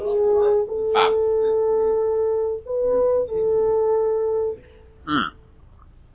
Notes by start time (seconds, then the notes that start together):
0.00 G#4
0.68 A4
2.66 B4
3.28 A4